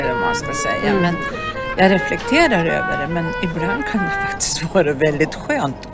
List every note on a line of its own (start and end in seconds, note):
0.00 0.41 A#4
0.41 0.86 C#5
0.90 1.09 C5
1.09 1.31 C#5
1.33 1.54 D#5
1.54 1.76 C5
1.76 2.20 G#4
2.23 2.41 A#4
2.41 2.64 G#4
2.67 3.09 F#4
3.09 3.53 B4
3.57 3.78 A#4
3.78 3.96 G#4
3.96 4.40 G4